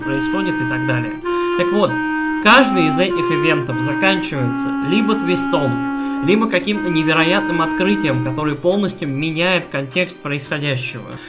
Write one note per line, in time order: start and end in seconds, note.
0.00 1.21 D#4
1.21 1.83 F4
1.85 2.46 D#4
2.46 3.06 C4
3.06 3.66 F4
3.66 4.27 D#4
4.31 6.70 C#4
6.70 8.54 D#4